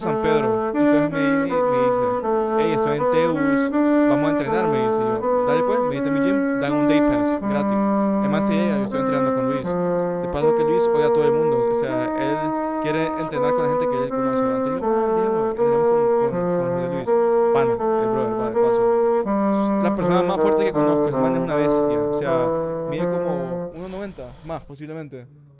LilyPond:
\new Staff \with { instrumentName = "bassoon" } { \time 4/4 \tempo 4 = 81 a4 d'8 cis'8 b4 a4 | b8 cis'8 d'4 a4 b4 | cis'4 d'4 g2 | c'4 f4 ais2 |
dis'2 b4 c'4 | a4 ais4 f4 ais4 | a4 ais4 g4 f8 dis8 | d8 c8 d4 e4 f4 | }